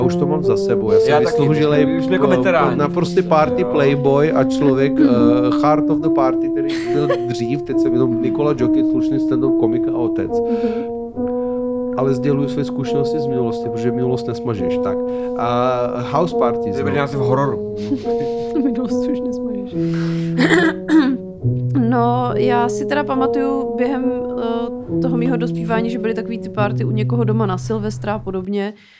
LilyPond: \new Staff \with { instrumentName = "tuba" } { \time 4/4 \tempo 4 = 70 f8 g8 a8 ais8 c'4 f4 | b4 c'4 d'4 e'4 | f'4 e'4 dis'4 e'4 | ais4 b2 ais4~ |
ais4 b2 ais4 | gis4 ais4 b4 e4 | fis4 b,4 gis4 ais4 | b4 e4 fis4 b,4 | }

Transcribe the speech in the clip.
už to mám za sebou, já jsem Já jsme jako veteráni na v prostě party jo. playboy a člověk uh, heart of the party, který byl dřív, teď jsem jenom Nikola Jokic, slušný stand-up komik a otec. Ale sděluju své zkušenosti z minulosti, protože minulost nesmažeš. Tak. A house parties. To je no. název hororu. Minulost už nesmažeš. no, já si teda pamatuju během uh, toho mýho dospívání, že byly takový ty party u někoho doma na Silvestra a podobně,